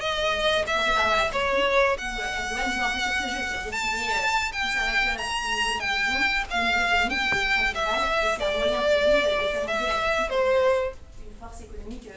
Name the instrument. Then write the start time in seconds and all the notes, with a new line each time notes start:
violin
0.00 D#5
0.67 E5
1.32 C#5
1.98 F#5
3.71 A5
4.52 G5
5.17 A#5
5.79 G5
6.50 F5
7.09 G5
7.74 E5
8.39 D5
9.67 E5
10.29 C5